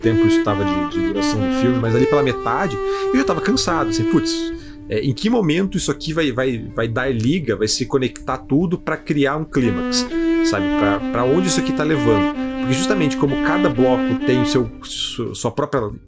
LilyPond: \new Staff \with { instrumentName = "viola" } { \time 4/4 \tempo 4 = 131 e'4 d'4 e'8 d'8 c'4 | a'4 g'2. | e'2 d'2~ | d'1~ |
d'1~ | d'4 b4 e'4 d'4 | c'2 d'4 c'4~ | c'4 d'4 c'4 d'4 | }